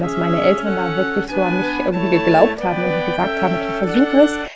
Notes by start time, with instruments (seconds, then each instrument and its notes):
0.00 cello C#4, clarinet C#4 G#4, oboe E5
0.63 clarinet A4, oboe F#5
1.27 cello B3, clarinet D4 B4, oboe G#5
1.91 cello A3, clarinet E4 C#5, oboe A5
2.56 cello B3, clarinet B4 D5, oboe G5
3.19 cello C#4, clarinet A4 E5
3.83 cello D4, clarinet D5, oboe F#5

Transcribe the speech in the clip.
dass meine Eltern da wirklich so an mich irgendwie geglaubt haben und mir gesagt haben, okay, versuch es,